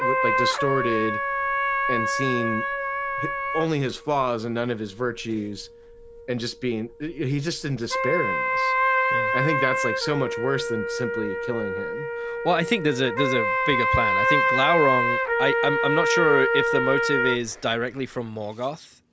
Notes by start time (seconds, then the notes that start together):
0.00 C5
0.57 C#5
3.69 A#4
7.90 C5
10.01 A#4
13.16 C5
15.27 A#4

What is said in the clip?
with like distorted, and seeing only his flaws and none of his virtues, and just being he's just in despair in this. Yeah. I think that's like so much worse than simply killing him. Well, I think there's a there's a bigger plan. I think Glaurung. I I'm I'm not sure if the motive is directly from Morgoth,